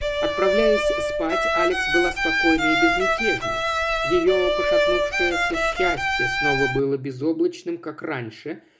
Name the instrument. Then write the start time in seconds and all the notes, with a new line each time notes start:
violin
0.01 D5
1.29 E5
1.71 F#5
2.16 G5
2.58 F5
3.00 E5
3.17 G5
3.41 E5
4.27 D5
5.11 G5
5.31 F5
5.53 E5
5.75 F5
5.96 G5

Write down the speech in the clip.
Отправляясь спать, Алекс была спокойна и безмятежна. Ее пошатнувшееся счастье снова было безоблачным, как раньше,